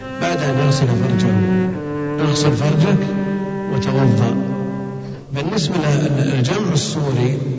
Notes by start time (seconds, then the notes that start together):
0.00 C4
0.88 F#3
1.74 D3
2.59 G3